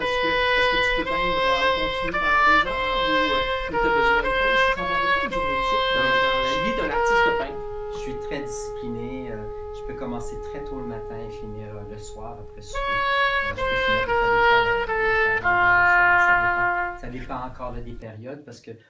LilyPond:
\new Staff \with { instrumentName = "oboe" } { \time 4/4 \tempo 4 = 113 b'2 c''2 | d''4 c''2 ais'4 | c''4 cis''4 c''2~ | c''4 ais'4 gis'2~ |
gis'1~ | gis'1 | cis''4. c''4 ais'4. | a'4 f'2. | }